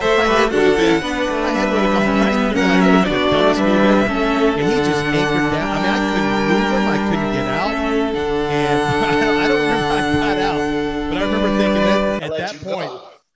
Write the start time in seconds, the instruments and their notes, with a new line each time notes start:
0.00 cello A3, viola A4, violin C5 E5
0.25 viola G4, violin B4
0.49 cello D4, viola F#4, violin A4 F#5
0.77 cello C#4, viola E4
1.01 cello B3, viola D4, violin B4
1.29 cello A3
1.53 cello G3, violin E5
2.03 viola C#4
2.29 viola B3
2.52 cello F#3, viola C#4, violin A#4 F#5
2.80 violin E5
3.04 cello B3, viola D4, violin F#4 D5
3.30 cello A3
3.56 cello G3, violin B4 E5
4.07 cello A3, viola C#4, violin A4
4.56 cello D3, viola D4, violin F#5
5.58 cello G3, violin A#4 G5
7.13 violin E5
7.62 cello A3, viola C#4, violin A4
8.13 cello D3, viola D4, violin F#5
11.18 cello G3, violin B4 D5